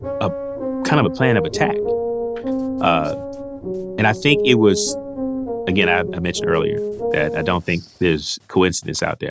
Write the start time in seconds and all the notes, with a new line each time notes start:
0.02 C#4
0.59 C4
1.19 A#3
1.53 G#3
1.84 A#3
2.43 C4
3.01 C#4
3.63 F#3
4.26 G#3
4.85 C#4
5.15 C4
5.46 A#3
5.76 G#3
6.05 F#3
6.36 G#3
6.99 A#3